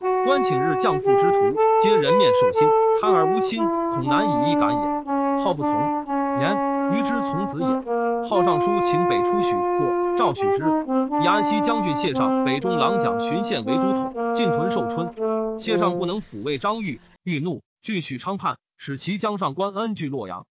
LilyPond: \new Staff \with { instrumentName = "saxophone" } { \time 4/4 \tempo 4 = 119 fis'2 g'4 a'4 | b'4 a'4 fis'4 e'4 | d'2 cis'4 d'4 | cis'2. c'8 ais8~ |
ais8 f'2.~ f'8~ | f'8 g'8 dis'8 c'8 d'2 | c'4 ais2 c'4 | ais2 a4 f4 | }